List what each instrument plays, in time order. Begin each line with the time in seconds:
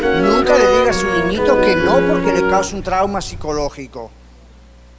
0.00 tuba A#3, cello C#4, horn F#4, oboe F#5
0.22 oboe E5
0.44 cello B3, tuba B3, oboe D#5
0.88 tuba F#3, cello A#3, oboe C#5
1.11 horn E4
1.35 tuba G#3, cello B3, horn D#4, oboe B4
1.55 tuba F#3
1.78 tuba F3, cello C#4, horn G#4
2.22 tuba F#3, horn F#4, oboe A#4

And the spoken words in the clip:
nunca le digas a su niñito que no porque le causa un trauma psicológico.